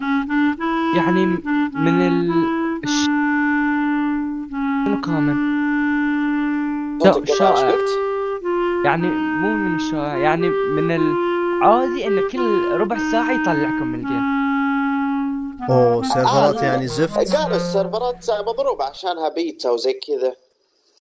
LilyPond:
\new Staff \with { instrumentName = "clarinet" } { \time 4/4 \tempo 4 = 107 cis'8 d'8 e'4. d'8 cis'4 | e'4 d'2. | cis'4 d'2.~ | d'4 g'2 f'4 |
dis'2 f'8 g'4 f'8~ | f'4. g'8 f'4 dis'4~ | dis'4 cis'2~ cis'8. b16 | ais8 c'16 ais16 gis8 ais8 dis8 gis16 fis16 f4 | }